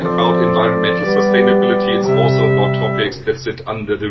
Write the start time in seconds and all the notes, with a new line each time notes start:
0.00 F3 C4 A4 D5
1.02 G3 B3 G4
2.03 C3 G3 E5